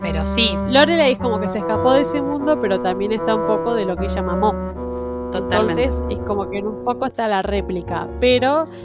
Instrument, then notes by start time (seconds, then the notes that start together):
bassoon
0.00 G3
1.18 F#3
1.56 E3
2.37 B2
3.15 E3
3.96 F#3
4.73 B2